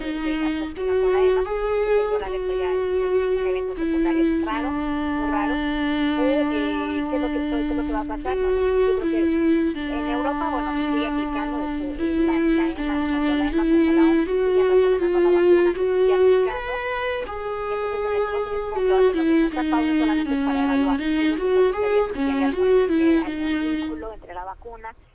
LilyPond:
\new Staff \with { instrumentName = "viola" } { \time 4/4 \tempo 4 = 80 dis'4 fis'4 gis'4 fis'4~ | fis'4 e'4 d'2~ | d'2. fis'4 | e'4 d'2. |
e'4 d'4 e'4 fis'4 | f'4 fis'4 b'4 gis'4~ | gis'4 fis'8 e'8 dis'4 cis'4 | dis'8 fis'8 gis'8 cis'8 fis'8 e'8 dis'4 | }